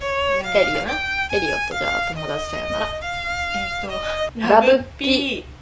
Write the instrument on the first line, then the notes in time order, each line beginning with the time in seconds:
violin
0.00 C#5
0.43 F5
0.88 G5
1.29 G#5
1.71 F5
2.16 D#5
3.01 F5
3.89 D#5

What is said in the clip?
やめようかな？エリオット。じゃあ友達さよなら。えっ、とラブピー